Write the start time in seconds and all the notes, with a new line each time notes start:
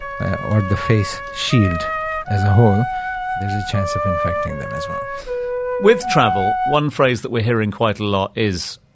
0.00 C#5
1.48 D#5
2.25 F#5
3.72 D5
4.48 C#5
5.26 B4
6.00 F#5